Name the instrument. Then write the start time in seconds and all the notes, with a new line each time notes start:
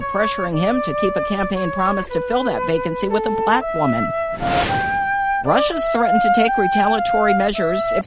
flute
0.00 C#5
0.52 D5
1.54 C#5
2.09 B4
3.09 A4
3.60 E5
4.39 F5
4.67 G5
5.44 D5
5.71 E5
5.95 F5
6.47 G5
6.97 F5
7.53 E5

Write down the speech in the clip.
pressuring him to keep a campaign promise to fill that vacancy with a black woman. Russia's threatened to take retaliatory measures if